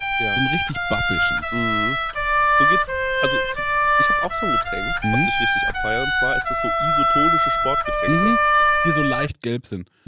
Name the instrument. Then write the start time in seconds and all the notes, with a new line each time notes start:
oboe
0.00 G5
0.74 F5
1.41 E5
2.14 D5
2.87 C5
3.55 D5
4.29 E5
4.64 F5
5.01 G5
5.73 F#5
6.44 E5
7.84 D5